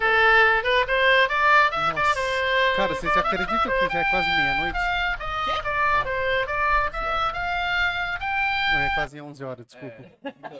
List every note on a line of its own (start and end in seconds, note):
0.00 0.63 A4
0.63 0.85 B4
0.87 1.28 C5
1.28 1.71 D5
1.71 1.92 E5
1.96 2.15 D5
2.15 3.01 C5
3.04 3.23 D5
3.23 3.34 E5
3.35 3.46 F5
3.47 3.67 E5
3.67 3.89 C5
3.89 4.73 G5
4.73 5.16 F5
5.19 5.62 D#5
5.64 6.04 D5
6.04 6.46 C5
6.46 6.90 D5
6.92 7.33 E5
7.33 8.19 F5
8.20 9.06 G5